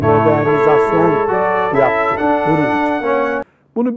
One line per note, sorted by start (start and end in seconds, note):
0.00 0.42 A2
0.00 0.45 A3
0.00 0.44 E4
0.00 1.30 C#5
0.43 0.86 A3
0.43 1.27 E4
0.43 3.03 A4
0.86 1.29 G#3
1.27 1.72 F#3
1.27 1.70 F#4
1.27 1.74 D5
1.73 2.16 C#4
1.73 2.17 E4
1.73 2.17 E5
2.17 3.02 D4
2.17 3.00 D4
2.17 3.43 F#5
3.00 3.43 A#3
3.00 3.43 C#4
3.00 3.43 C#5